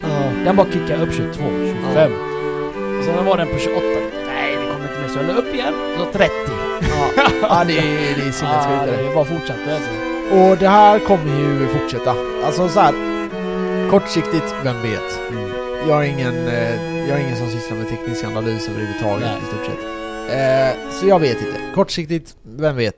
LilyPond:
<<
  \new Staff \with { instrumentName = "violin" } { \time 4/4 \tempo 4 = 88 g'2 a'2 | b'4 c''4 d''4 e''4 | d''4 e''4 fis''4 g''4 | e''4 c''8 g''4. fis''4~ |
fis''8 e''4 dis''4 e''4 dis''8~ | dis''8 e''4 fis''4 dis''4 gis''8~ | gis''2~ gis''8 fis''8 gis''4~ | gis''4 fis''2 gis''4 | }
  \new Staff \with { instrumentName = "violin" } { \time 4/4 d'4 e'4 d'8 e'8 fis'4 | g'4 a'4 g'2~ | g'4 c''8 b'8 a'4 g'4~ | g'2~ g'8 c''4 b'8~ |
b'8 g'8 a'8 b'2 fis'8~ | fis'8 b'4 cis''4 b'4.~ | b'1 | cis''2 c''8 cis''8 gis'4 | }
  \new Staff \with { instrumentName = "viola" } { \time 4/4 b2 a4 d'4~ | d'4 e'4 d'4 c'4 | d'4 a'8 g'8 fis'8 e'8 d'4 | c'2 d'8 e'4 dis'8~ |
dis'8 e'4 fis'4 e'4 a'8~ | a'8 gis'4 fis'2 e'8~ | e'1~ | e'2 dis'8 cis'8 dis'4 | }
  \new Staff \with { instrumentName = "cello" } { \time 4/4 g8 fis8 e4 fis4 d4 | g4 a4 b4 c'4 | b4 a4 d'8 c'8 b4 | c'2 b4 a8 b8 |
c'4. b8 a8 gis4 fis8~ | fis8 gis4 ais4 b4 e8~ | e4. e'2 dis'8 | cis'8 b8 a2 c4 | }
>>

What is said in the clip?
Ja. Den bara kickade upp 22, 25. Och sen var den på 28, tänkte, nej det kommer inte med. Så jag la upp igen, och så 30. Ja. ja, det är, det är sinnessjukt ah, det. bara fortsatte alltså. Och det här kommer ju fortsätta. Alltså så här. Kortsiktigt, vem vet? Mm. Jag är ingen, eh, jag är ingen som sysslar med teknisk analys överhuvudtaget Nej. i stort sett. Eh, så jag vet inte. Kortsiktigt, vem vet?